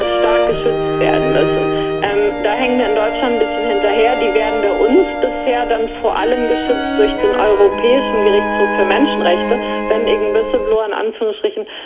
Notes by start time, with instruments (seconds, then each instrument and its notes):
0.00 cello A#3, horn F4, saxophone A#4, violin D5
0.50 cello D#3, horn G4, violin D#5
2.05 cello A#3, horn D4, violin F5
6.17 cello D#4, horn D#4, violin F#5
6.67 cello C#4
7.15 saxophone B4
7.22 cello B3
7.46 cello A#3
7.70 cello G#3, violin G#5
9.22 saxophone C5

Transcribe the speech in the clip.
stark geschützt werden müssen. Ähm, da hängen wir in Deutschland ein bisschen hinterher. Die werden bei uns bisher dann vor allem geschützt durch den Europäischen Gerichtshof für Menschenrechte, wenn irgendein Whistleblower in Anführungsstrichen